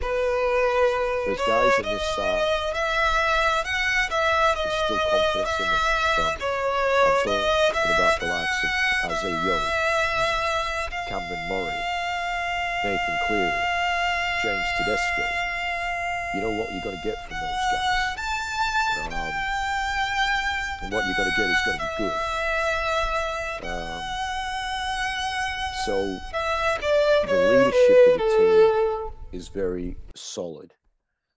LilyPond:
\new Staff \with { instrumentName = "violin" } { \time 4/4 \tempo 4 = 66 b'4. cis''8 dis''4 e''4 | fis''8 e''8 dis''4 e''4 cis''4 | dis''8 e''8 fis''4 e''2 | f''1~ |
f''2. fis''4 | a''4 g''2 fis''4 | e''2 fis''2~ | fis''4 e''8 d''8 cis''8 b'8 a'4 | }